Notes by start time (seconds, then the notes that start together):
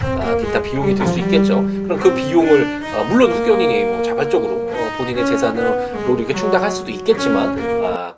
0.01 C4
0.22 A#3
0.42 G#3
0.81 G3
1.04 F3
1.18 G3
2.00 C4
2.43 D4
2.81 D#4
3.22 A#3
4.74 D#4
5.15 C#4
5.55 B3
5.94 G#3
6.33 F#3
7.17 C#4
7.58 A#3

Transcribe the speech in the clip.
아, 기타 비용이 들수 있겠죠. 그럼 그 비용을 어, 물론 후견인이 뭐 자발적으로 어, 본인의 재산으로 이렇게 충당할 수도 있겠지만 아,